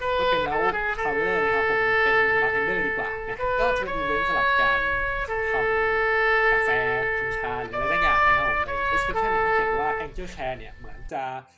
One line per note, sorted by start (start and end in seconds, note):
0.00 0.48 B4
0.51 0.72 A4
0.72 0.96 G#4
0.96 3.36 A4
3.38 3.86 B4
3.86 5.28 C#5
5.28 7.68 A4
7.72 8.66 D5
8.66 9.13 C#5
9.13 10.09 A4